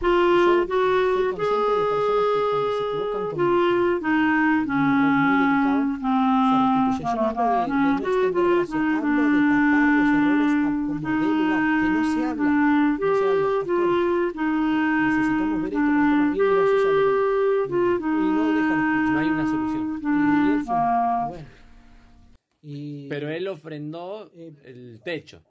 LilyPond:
\new Staff \with { instrumentName = "clarinet" } { \time 4/4 \tempo 4 = 90 f'4 fis'4 gis'2~ | gis'4 f'4 dis'4 cis'4~ | cis'4 c'4. ais16 a16 ais8 cis'8 | fis'8 f'8 dis'8 d'2~ d'8~ |
d'8 dis'2 d'4 g'8~ | g'8 f'4 dis'2 d'8~ | d'8 g'2 f'8 dis'4~ | dis'2 d'4 ais4 | }